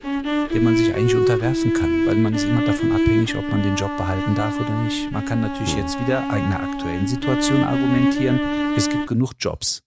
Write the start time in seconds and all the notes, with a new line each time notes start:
0.03 C#4
0.24 D4
0.50 E4
0.93 F#4
1.41 E4
2.32 D4
2.78 E4
3.26 D4
5.11 C#4
7.21 D4
7.68 C#4
8.14 D4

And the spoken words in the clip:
der man sich eigentlich unterwerfen kann, weil man ist immer davon abhängig, ob man den Job behalten darf oder nicht. Man kann natürlich mhm. jetzt wieder in einer aktuellen Situation argumentieren, es gibt genug Jobs.